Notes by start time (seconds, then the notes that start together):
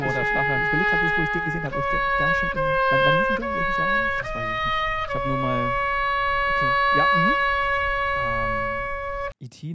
0.00 G#4
1.71 C#5
2.55 C5
3.41 C#5
4.23 D#5
5.08 C#5